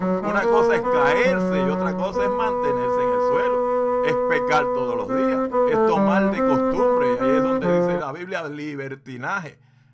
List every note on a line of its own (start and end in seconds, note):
0.00 0.21 F#3
0.21 0.41 G#3
0.41 0.82 A#3
0.82 1.23 B3
1.23 2.08 F#3
2.11 5.06 B3
5.06 5.49 C4
5.50 5.71 B3
5.71 5.92 A3
5.94 6.35 G3
6.35 6.75 C4
6.75 7.17 B3
7.18 7.60 C4
7.62 8.01 F3